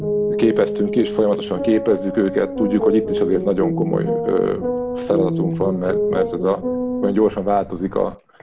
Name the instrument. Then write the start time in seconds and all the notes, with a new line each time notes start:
tuba
0.00 G#3
1.56 C#4
2.56 B3
2.79 A3
3.06 G#3
3.34 F#3
3.57 E3
4.05 A#3
4.61 B3
5.09 E3
5.60 F#3
5.87 G#3
6.13 A#3
6.38 F#3
6.61 B3